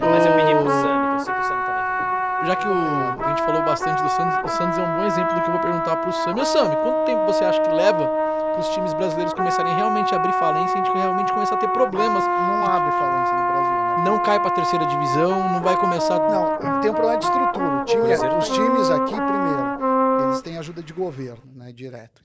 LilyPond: \new Staff \with { instrumentName = "trombone" } { \time 4/4 \tempo 4 = 94 dis'4 cis'4 fis'2~ | fis'4 e'4 fis'4 e'4~ | e'2 dis'2~ | dis'2~ dis'8. fis'4~ fis'16~ |
fis'2~ fis'8. f'4~ f'16~ | f'1 | fis'8 f'8 dis'4 cis'8 dis'8 f'8 cis'8 | ais8 dis'8 c'4 cis'4 c'4 | }